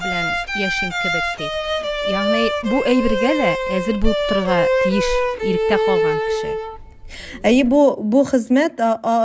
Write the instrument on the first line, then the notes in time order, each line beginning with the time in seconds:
violin
0.00 F5
0.47 G5
0.90 F5
1.38 D#5
1.83 D5
2.63 C5
4.05 D5
4.46 C5
4.90 B4
5.39 A4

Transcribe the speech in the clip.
белән яшим кебек ди ягъни бу әйбергә дә әзер булып торырга тиеш иректә калган кеше әйе бу бу хезмәт